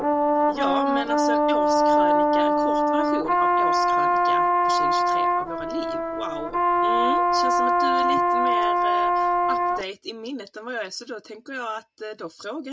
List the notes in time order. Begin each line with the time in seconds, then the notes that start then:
0.00 D4
0.54 C#4
1.06 D4
3.27 F4
5.45 E4
6.53 F4